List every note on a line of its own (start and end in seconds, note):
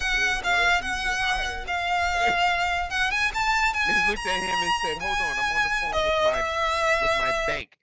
0.00 0.41 F#5
0.43 0.81 F5
0.81 1.65 F#5
1.67 2.90 F5
2.90 3.10 F#5
3.10 3.31 G#5
3.34 3.73 A5
3.73 4.15 G#5
4.16 4.99 A#5
5.00 5.92 G#5
5.92 6.33 D#5
6.33 7.58 E5